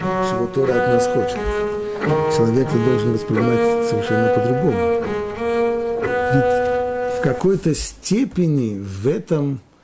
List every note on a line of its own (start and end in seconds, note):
0.01 0.68 F#3
0.69 1.35 B3
1.35 2.03 G#3
2.06 2.69 D#3
2.69 3.37 G#3
3.40 4.05 A#3
4.05 4.69 B3
4.69 5.03 A#3
5.05 5.36 G#3
5.36 6.03 A#3
6.06 7.40 B3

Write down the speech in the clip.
чего Тора от нас хочет. Человек-то должен воспринимать совершенно по-другому. Ведь в какой-то степени в этом